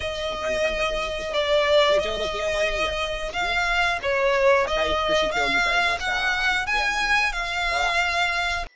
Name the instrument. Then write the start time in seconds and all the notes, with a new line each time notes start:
violin
0.00 D#5
1.33 D5
1.99 D#5
3.32 F5
4.02 C#5
4.67 D#5
5.32 F5
6.00 F#5
6.66 G#5
7.32 F5